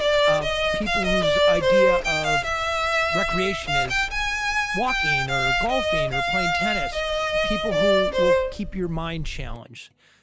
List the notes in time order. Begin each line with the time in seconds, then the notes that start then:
0.00 D5
0.41 D#5
0.86 F5
1.04 D#5
1.22 D5
1.61 C5
2.04 G5
2.24 F5
2.43 E5
3.67 F5
3.89 G5
4.10 G#5
4.87 G5
5.28 F5
5.68 D#5
6.11 F5
6.92 D#5
7.71 D5
8.12 C5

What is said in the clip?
Uh, people whose idea of recreation is walking or golfing or playing tennis. People who will keep your mind challenged.